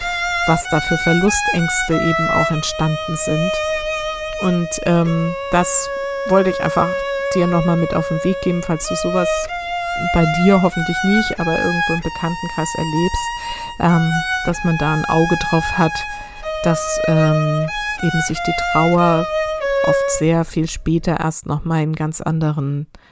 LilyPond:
\new Staff \with { instrumentName = "violin" } { \time 4/4 \tempo 4 = 95 f''4 fis''4 gis''8 fis''8 e''4 | dis''1 | cis''1~ | cis''2 dis''4 f''4~ |
f''4 fis''4 gis''4 ais''4~ | ais''2 fis''4 gis''4~ | gis''2 dis''2 | gis''8 fis''8 f''4 dis''4 cis''4 | }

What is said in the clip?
was da für Verlustängste eben auch entstanden sind. Und ähm, das wollte ich einfach dir nochmal mit auf den Weg geben, falls du sowas bei dir hoffentlich nicht, aber irgendwo im Bekanntenkreis erlebst, ähm, dass man da ein Auge drauf hat, dass ähm, eben sich die Trauer oft sehr viel später erst nochmal in ganz anderen